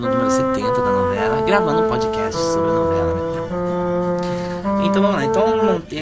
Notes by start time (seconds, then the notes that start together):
0.03 C4
0.60 B3
1.15 A3
2.31 E3
3.49 F3
4.62 G3
5.19 A3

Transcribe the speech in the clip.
número 70 da novela, gravando um podcast sobre a novela, né? Então vamos lá, então montei